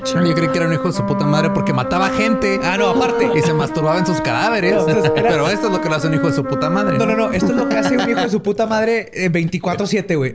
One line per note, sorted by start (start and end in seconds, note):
0.00 0.92 C4
0.92 1.81 G3
1.81 2.73 C4
2.75 3.67 A#3
3.67 4.59 D#4
4.60 5.50 D#3
5.50 5.97 D#4
5.98 6.42 C#4
6.42 7.35 C4
7.36 8.27 C#4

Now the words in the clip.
Yo creí que era un hijo de su puta madre porque mataba gente. Ah, no, aparte. Y se masturbaba en sus cadáveres. No, entonces era- Pero esto es lo que lo hace un hijo de su puta madre. No, no, no. Esto es lo que hace un hijo de su puta madre eh, 24-7, güey.